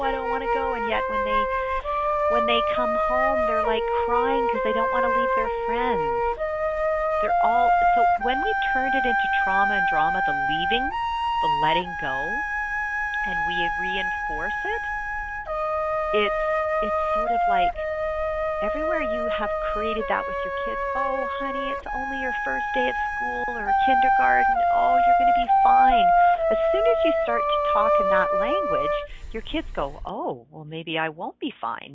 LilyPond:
\new Staff \with { instrumentName = "flute" } { \time 4/4 \tempo 4 = 66 ais'4 c''4 d''4 dis''4 | ais'4 c''4 ais'4 dis''4 | f''4 g''2. | ais''4 gis''2.~ |
gis''4 dis''2 f''8 dis''8~ | dis''2 cis''2 | gis''2 g''4 f''4 | g''8 f''8 e''4 d''2 | }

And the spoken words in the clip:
I don't want to go. And yet when they when they come home, they're like crying because they don't want to leave their friends. They're all so when we've turned it into trauma and drama, the leaving, the letting go, and we reinforce it, it's it's sort of like everywhere you have created that with your kids, oh, honey, it's only your first day of school or kindergarten. Oh, you're going to be fine. As soon as you start to talk in that language, your kids go, oh, well, maybe I won't be fine.